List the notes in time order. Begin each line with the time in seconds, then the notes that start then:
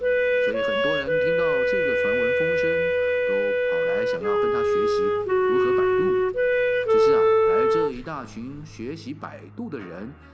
0.00 B4
0.53 C#5
1.06 B4
4.20 G#4
5.26 F#4
6.33 B4
6.86 A4